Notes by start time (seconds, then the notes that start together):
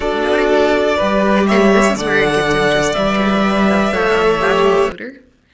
0.00 D4 F#4 A4 D5
0.97 G3 G4 B4
1.46 C#5 E5
1.96 D3 A4 D5 F#5
2.94 G3 B4 E5
3.91 A3 A4 C#5
4.39 G4